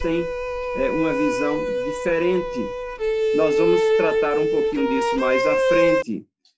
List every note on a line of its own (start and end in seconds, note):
0.00 2.98 B4
2.98 4.74 A4
4.75 5.18 A#4
5.18 6.02 C5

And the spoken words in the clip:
têm é, uma visão diferente. Nós vamos tratar um pouquinho disso mais à frente.